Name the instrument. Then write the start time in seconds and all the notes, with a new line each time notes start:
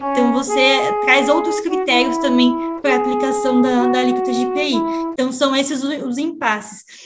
saxophone
0.00 C#4
0.46 G#4
1.64 F#4
1.86 E4
2.84 G#4
3.75 F#4
4.68 E4